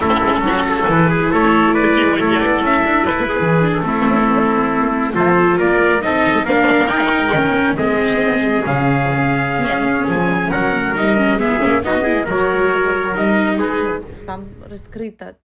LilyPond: <<
  \new Staff \with { instrumentName = "trumpet" } { \time 4/4 \tempo 4 = 137 a'2 b'4 cis''4 | d''4 cis''8 d''8 e''4 b'4~ | b'8 a'2.~ a'16 c''16~ | c''8. d''4 dis''4 f''4 g''16~ |
g''4.~ g''16 dis''2 f''16~ | f''2. gis''4 | fis''4 dis''4 e''4 dis''4 | cis''2 dis''4 b'4 | }
  \new Staff \with { instrumentName = "trumpet" } { \time 4/4 e'4 fis'8 a'4 gis'8 a'4 | b'4 a'2~ a'8 gis'8~ | gis'8. e'2. a'16~ | a'8. ais'4 a'4 ais'4~ ais'16~ |
ais'4.~ ais'16 gis'2~ gis'16~ | gis'1 | ais'2 gis'4 fis'8 gis'8 | ais'2. gis'4 | }
  \new Staff \with { instrumentName = "viola" } { \time 4/4 cis'2 e'2~ | e'1~ | e'16 d'8 c'2. f'16~ | f'4.~ f'16 dis'4 d'4 dis'16~ |
dis'8. cis'4 c'2 cis'16~ | cis'1~ | cis'4 dis'8 cis'8 b8 cis'8 dis'8 e'8 | fis'2 dis'2 | }
  \new Staff \with { instrumentName = "double bass" } { \time 4/4 a8 gis8 fis4 e4 a4~ | a8 gis8 a8 b8 cis'8 d'8 e'8. e16~ | e8. a2. f16~ | f8. ais4 c'4 ais4 dis'16~ |
dis'8. dis4 gis2 cis16~ | cis2 cis'4 f4 | fis4 g4 gis8 ais8 b4 | fis2 g4 gis4 | }
>>